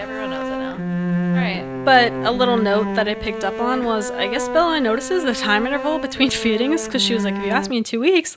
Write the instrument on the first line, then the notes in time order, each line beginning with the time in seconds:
cello
0.00 C4
0.77 F3
1.57 C3
2.30 G3
3.06 A3
3.84 B3
4.62 C4
6.15 A3
6.93 G3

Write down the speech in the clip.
Everyone knows it now. All right. But a little note that I picked up on was I guess Bella notices the time interval between feedings because she was like, if you ask me in two weeks,